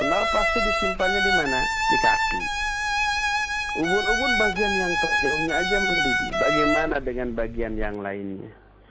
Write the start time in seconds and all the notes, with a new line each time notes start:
0.00 E5
0.99 F#5
1.45 A5
2.39 G#5
3.83 F#5
4.55 G#5
5.48 F#5
6.31 E5